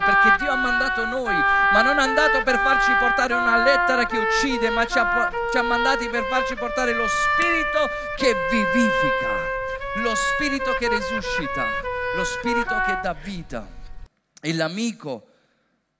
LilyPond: \new Staff \with { instrumentName = "oboe" } { \time 4/4 \tempo 4 = 147 g'4 fis'2 g'4~ | g'4 a'4 g'2 | f'2 a'4 ais'4 | f'4 ais'2 c''4 |
d''1 | c''1 | cis''2 c''8 ais'8 c''8 b'8 | cis''4 b'4. ais'8 fis'4 | }